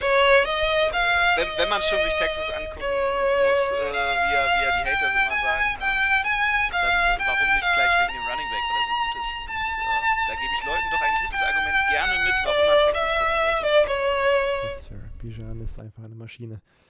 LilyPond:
\new Staff \with { instrumentName = "violin" } { \time 4/4 \tempo 4 = 130 cis''4 dis''4 f''4 dis''4~ | dis''2 cis''2~ | cis''8 f''2 g''4 gis''8~ | gis''8 g''4 gis''4 f''4 g''8~ |
g''8 f''4 ais''2~ ais''8~ | ais''8 a''2 ais''8 a''4~ | a''8 g''4. fis''4 d''4 | e''4. d''8 cis''2 | }